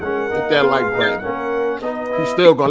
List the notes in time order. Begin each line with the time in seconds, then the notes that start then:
0.00 G#3 C#4 A#4 F#5
0.30 A#3 D#4
0.59 B3 F4 G#4 F5
0.93 D#4
1.18 A#3 C#4 A#4 F#5
1.80 B3 D#4 B4 D#5
2.10 E4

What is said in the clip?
Hit that like button. He's still going.